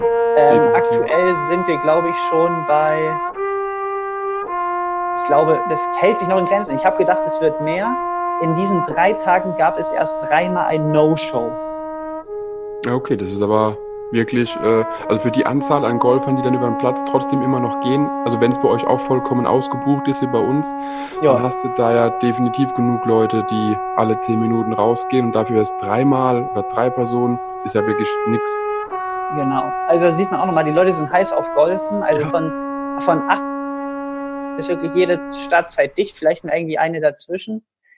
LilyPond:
\new Staff \with { instrumentName = "trombone" } { \time 4/4 \tempo 4 = 54 ais4 f'2 g'4 | f'2 dis'4 f'4 | dis'2. gis'4~ | gis'4 e'8 dis'8 cis'2~ |
cis'2. fis'4~ | fis'1~ | fis'4 gis'4 fis'2 | e'8 dis'8 cis'2. | }